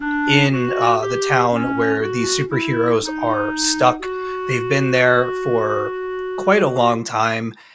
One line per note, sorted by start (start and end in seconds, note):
0.00 0.48 D4
0.50 1.00 F#4
1.00 1.50 G4
1.50 2.00 C#4
2.00 2.48 F#4
2.48 2.98 E4
3.03 3.99 D#4
3.99 6.99 F#4